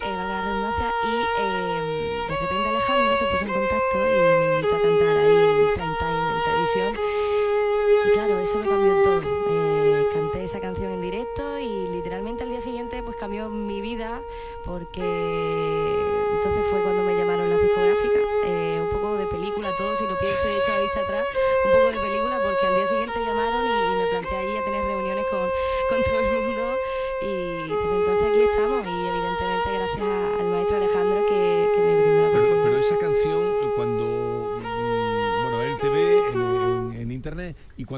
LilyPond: \new Staff \with { instrumentName = "violin" } { \time 4/4 \tempo 4 = 52 ais'2 cis''4 c''4 | gis'4 ais'4 gis'4. g'8 | gis'4 ais'2.~ | ais'4 gis'2.~ |
gis'4 cis''4. c''8 cis''4 | ais'4 c''2. | gis'4 ais'4 gis'2~ | gis'2 ais'4 gis'8 fis'8 | }